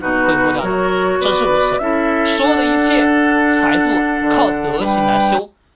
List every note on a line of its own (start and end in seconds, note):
0.00 0.62 B2
0.00 0.60 D#4
0.00 0.58 F#4
0.00 0.61 B4
0.58 1.19 F#3
0.58 1.80 F#4
0.58 1.19 A#4
0.58 1.22 C#5
1.19 1.79 B3
1.19 1.80 B4
1.19 1.78 D5
1.78 2.39 C#4
1.78 2.40 E4
1.78 4.80 A4
1.78 2.38 E5
2.41 4.21 D4
2.41 5.39 D4
2.41 4.82 F#5
4.21 4.78 D3
4.78 5.38 G3
4.78 5.39 B4
4.78 5.39 G5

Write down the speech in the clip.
挥霍掉的，真是如此。所有的一切财富。靠德行来修，